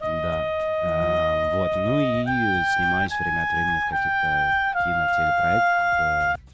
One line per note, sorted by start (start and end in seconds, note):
0.00 2.25 D#5
2.25 3.07 G5
3.09 3.91 G#5
3.91 4.73 G5
4.73 6.35 F5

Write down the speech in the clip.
Да. А, вот. Ну и снимаюсь время от времени в каких-то кино, телепроектах. Э,